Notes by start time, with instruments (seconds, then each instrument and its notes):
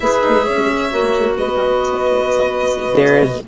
0.00 bassoon E4, clarinet G#4, horn B4, violin E5
0.22 bassoon D#4
0.44 bassoon C#4, horn C#5
0.90 bassoon A#3, clarinet F#4
1.35 bassoon B3, horn B4, violin D#5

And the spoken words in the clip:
the security footage potentially for the garden center itself to see if There there's is- any